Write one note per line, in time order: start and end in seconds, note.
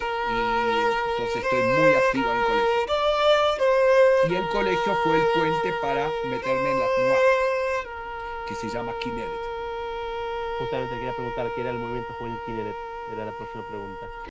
0.00 1.43 A#4
1.43 2.14 C5
2.15 2.87 A#4
2.87 3.58 D5
3.58 4.28 C5
4.28 6.42 A#4
6.42 7.84 C5
7.84 14.27 A#4